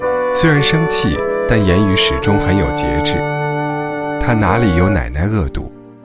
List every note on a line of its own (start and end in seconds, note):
0.00 0.54 B3
0.00 1.12 F#4
0.00 0.53 B4
0.00 1.64 D5
0.54 1.10 F#3
0.54 1.11 A4
1.12 1.66 G#3
1.12 2.24 E4
1.12 1.65 B4
1.65 2.21 A3
1.65 4.42 A4
1.65 2.22 C#5
2.22 3.88 D3
2.22 4.43 D4
2.22 4.98 F#5
3.88 4.44 D4
4.43 4.98 A#3
4.43 4.98 C#4
4.43 4.98 C#5